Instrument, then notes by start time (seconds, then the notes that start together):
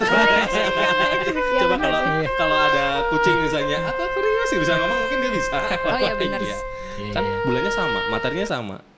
oboe
0.00 A#4
0.46 C5
1.35 B4
1.78 G4
2.24 C5
2.93 A#4
3.59 C5
7.16 A#4